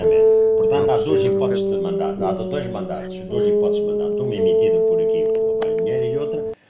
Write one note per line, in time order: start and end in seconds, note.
0.00 1.07 A3
1.07 2.16 G3
2.19 3.28 F#3
3.28 4.35 G#3
4.35 6.54 A3